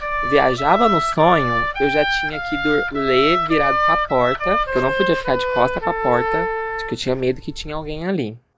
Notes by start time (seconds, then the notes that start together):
0.00 D5
0.57 E5
1.17 D5
1.74 G5
2.32 F5
2.94 E5
3.50 D5
4.09 E5
4.39 D5
4.66 C5
5.24 B4
5.81 A4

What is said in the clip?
viajava no sonho, eu já tinha que ler virado pra porta, porque eu não podia ficar de costa pra porta, porque eu tinha medo que tinha alguém ali.